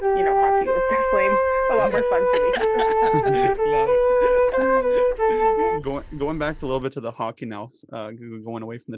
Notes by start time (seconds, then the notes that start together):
0.00 G4
0.65 C5
1.90 B4
2.59 A4
3.22 G4
3.57 A4
3.86 B4
4.52 C5
4.81 B4
5.18 A4